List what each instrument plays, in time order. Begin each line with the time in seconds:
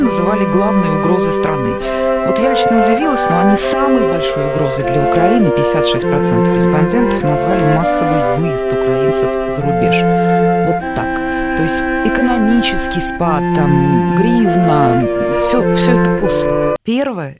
0.00 cello G3, viola G4, saxophone B4, flute D5
1.79 cello C4, saxophone C5, flute E5
2.39 cello B3, viola A4, flute F5
2.68 cello A3
2.98 cello B3, viola G4, saxophone D5, flute G5
3.59 cello C4, saxophone C5, flute E5
4.18 cello A#3
4.81 cello A3, viola F4, flute F5
5.38 cello A#3, saxophone A#4, flute D5
6.01 cello F3, saxophone A4, flute C5
6.88 cello G3, saxophone A#4
7.20 cello A3, saxophone C5, flute F5
7.48 viola E4
7.80 cello B3, viola D4, saxophone D5
8.23 viola G4
8.39 cello C4, saxophone C5, flute E5
9.59 cello F3, viola A4, flute F5
10.80 cello C4, viola E4, flute G5
13.19 cello F3, viola F4, flute A5
14.40 cello A3, flute F5
15.01 cello A#3, flute D5
15.29 saxophone A#4
15.57 cello F3, saxophone A4, flute C5
16.19 cello D3, saxophone B4, flute D5